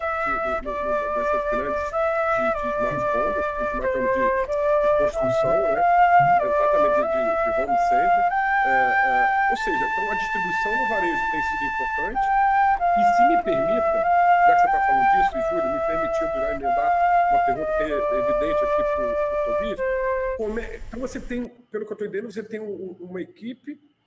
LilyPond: \new Staff \with { instrumentName = "flute" } { \time 4/4 \tempo 4 = 94 e''4 d''2 e''4 | d''2 c''4 d''4 | e''4 f''4 d''4 e''4 | f''4 g''2 a''4~ |
a''2. g''4 | f''4 e''4 f''4 g''4 | e''2 f''4. dis''8 | d''2. c''4 | }